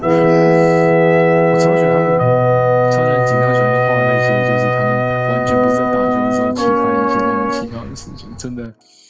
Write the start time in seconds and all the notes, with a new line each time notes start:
0.00 E3 B3 G#4 E5
2.18 B2 F#4 D#5
5.48 B3
6.56 A#3 C#4 C#5